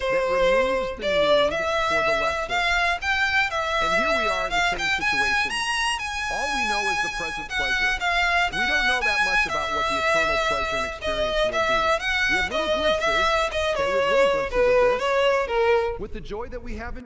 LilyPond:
\new Staff \with { instrumentName = "violin" } { \time 4/4 \tempo 4 = 120 c''2 d''4 e''4~ | e''4 f''4 g''4 e''4~ | e''4 f''8 g''8 gis''4 ais''4 | gis''2. fis''4 |
f''4 fis''4 gis''4 e''4~ | e''2 dis''4 e''4 | fis''4 dis''4 e''4 dis''8 cis''8~ | cis''4 b'4 cis''4 ais'4 | }